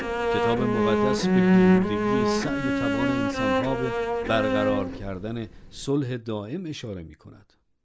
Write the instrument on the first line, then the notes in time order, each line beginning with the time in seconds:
cello
0.00 A#3
0.57 G#3
1.22 F#3
1.82 G#3
2.43 C#4
3.34 C4
3.64 A#3
4.27 C4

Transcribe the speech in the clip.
کتاب مقدس به بیهودگی سعی و توان انسانها به برقرار کردن صلح دائم اشاره می کند.